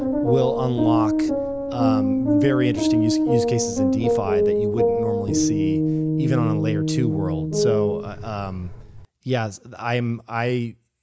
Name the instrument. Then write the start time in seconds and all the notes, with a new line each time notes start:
tuba
0.00 C4
0.12 D4
0.24 A#3
0.77 D#4
1.28 C#4
1.77 C4
2.25 D4
2.77 D#4
3.26 A#3
3.75 C4
4.02 A#3
4.25 G#3
4.76 A#3
5.27 D#3
7.51 G#3